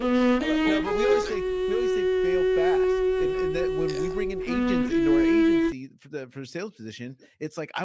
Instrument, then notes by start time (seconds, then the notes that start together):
viola
0.00 B3
0.41 D#4
0.85 G#4
1.29 F#4
4.46 B3
4.90 E4